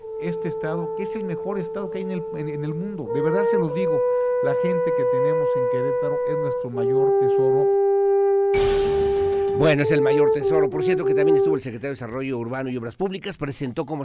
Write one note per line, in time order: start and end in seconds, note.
0.00 3.06 A4
3.06 3.67 A#4
3.68 6.73 B4
6.73 9.79 G4
9.80 10.39 A4
10.39 10.70 G4
10.71 11.01 F#4
11.01 11.62 G4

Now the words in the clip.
este estado, que es el mejor estado que hay en el, en el mundo. De verdad se los digo, la gente que tenemos en Querétaro es nuestro mayor tesoro. Bueno, es el mayor tesoro. Por cierto, que también estuvo el secretario de Desarrollo Urbano y Obras Públicas, presentó cómo